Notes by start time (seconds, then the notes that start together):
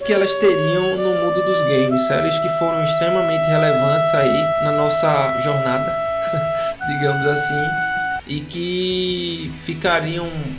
0.00 C#5
0.96 D5
1.90 E5
6.79 F#5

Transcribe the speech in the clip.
que elas teriam no mundo dos games, séries que foram extremamente relevantes aí na nossa jornada, digamos assim, e que ficariam